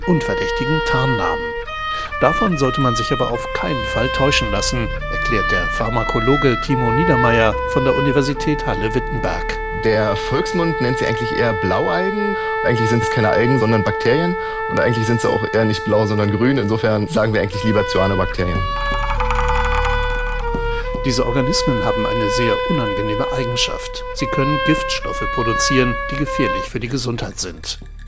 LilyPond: \new Staff \with { instrumentName = "oboe" } { \time 4/4 \tempo 4 = 72 ais'2 dis''8 d''8 dis''4 | c''2 d''4 e''4 | a'4 b'4 a'2~ | a'1~ |
a'1~ | a'4 b'4 cis''4 b'4~ | b'8 ais'8 b'2.~ | b'4 c''4 cis''4. c''8 | }